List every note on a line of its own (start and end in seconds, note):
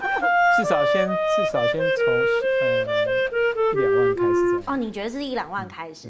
0.00 0.20 G5
0.20 0.63 F5
0.63 1.07 D5
1.07 1.51 D#5
1.52 1.74 D5
1.77 1.97 C5
1.97 2.41 A#4
2.41 2.85 C5
2.86 3.06 D5
3.06 3.28 C5
3.31 3.54 A#4
3.55 3.74 A4
3.74 4.15 G4
4.15 4.60 F4